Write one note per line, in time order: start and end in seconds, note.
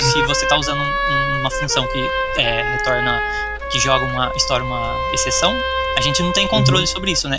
0.00 0.28 A#4
0.28 0.58 C5
0.61 1.50 C#5
1.50 1.65 C5
1.69 1.80 A#4
1.80 2.40 C5
2.42 3.60 G#4
3.60 4.20 C#5
4.22 7.20 C5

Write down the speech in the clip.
se você está usando um, uma função que é, retorna, que joga uma história, uma exceção, a gente não tem controle uhum. sobre isso, né?